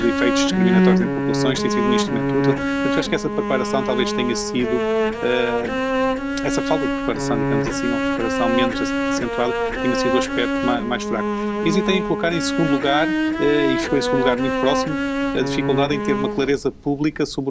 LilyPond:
\new Staff \with { instrumentName = "cello" } { \time 4/4 \tempo 4 = 117 cis'4 fis4 cis4 gis4 | cis4 cis'4 gis2~ | gis4 a4 ais4 c'4 | cis'2 cis4 cis'4 |
c'4 cis'4 ais4 c'4 | cis'4 gis2. | cis'4 dis'4 e'4 b4 | c'4 cis'4 cis4 gis4 | }